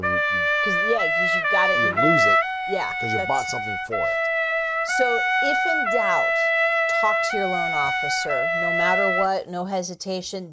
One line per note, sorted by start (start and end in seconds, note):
0.02 0.98 D5
0.98 1.43 E5
1.43 1.92 D5
1.96 2.41 E5
2.41 3.88 F#5
3.91 4.88 E5
4.88 5.85 F#5
5.85 7.30 E5
7.30 8.27 F#5
8.28 9.26 E5